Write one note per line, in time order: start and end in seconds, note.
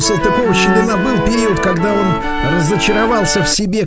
0.00 0.20 A3
0.00 0.23 A3
0.00 0.44 E4
0.00 0.21 C#5
0.20 0.44 G#3
0.20 0.42 B3
0.20 0.43 B4
0.44 0.87 F#3
0.44 0.89 C#4
0.44 0.88 F#4
0.44 0.86 A4
0.86 1.32 G#3
0.86 1.32 B3
0.86 1.76 E4
0.86 1.31 B4
1.32 1.54 A3
1.32 1.77 A3
1.32 1.54 C#5
1.54 1.77 B3
1.54 1.76 D5
1.76 2.20 A2
1.76 2.23 C#4
1.76 3.54 A4
1.76 2.21 E5
2.20 2.65 D4
2.20 2.66 F#5
2.65 3.12 C#4
2.65 3.10 E4
2.65 3.10 G5
3.10 3.54 D4
3.10 3.54 F#5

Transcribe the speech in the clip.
Салтыкова-Щедрина был период, когда он разочаровался в себе